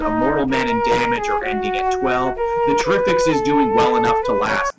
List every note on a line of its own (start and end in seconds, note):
0.00 0.45 D#4
0.50 1.16 A#4
1.16 1.40 G#4
1.41 2.36 F#4
2.36 2.83 A#4
2.84 3.31 B4
3.31 4.22 A4
4.22 4.46 B4
4.47 4.70 C#5